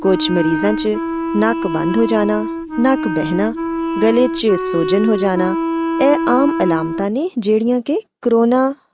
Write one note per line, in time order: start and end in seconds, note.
0.00 0.88 D#4
0.90 2.66 E4
2.66 3.53 D#4
3.53 4.41 E4
4.45 5.31 F#4
5.31 7.05 E4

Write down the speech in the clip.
ਕੁਝ ਮਰੀਜ਼ਾਂ 'ਚ ਨੱਕ ਬੰਦ ਹੋ ਜਾਣਾ, ਨੱਕ ਬਹਿਣਾ, ਗਲੇ 'ਚ ਸੋਜਨ ਹੋ ਜਾਣਾ, ਇਹ ਆਮ ਅਲਾਮਤਾਂ ਨੇ ਜਿਹੜੀਆਂ ਕਿ ਕਰੋਨਾ